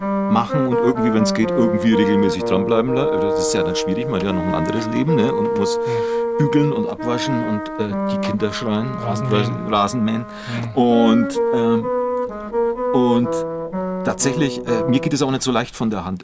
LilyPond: \new Staff \with { instrumentName = "bassoon" } { \time 4/4 \tempo 4 = 127 g4 c'8 ais8 a8 g8 f4 | ais4 ais,4 dis2~ | dis4 dis'4.~ dis'16 ais4~ ais16~ | ais2~ ais8. dis'4~ dis'16~ |
dis'8. g4 gis2~ gis16~ | gis2. cis'4 | ais4 b4 gis8 ais8 b4 | e4 fis4 b,4 e4 | }